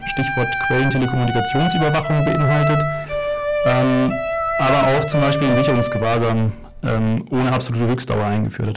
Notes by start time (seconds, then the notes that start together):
0.00 G5
1.02 F#5
2.03 E5
3.08 D5
4.09 E5
5.11 D5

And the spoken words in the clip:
Stichwort Quellentelekommunikationsüberwachung beinhaltet, ähm, aber auch zum Beispiel den Sicherungsgewahrsam ähm, ohne absolute Rückstauer eingeführt hat.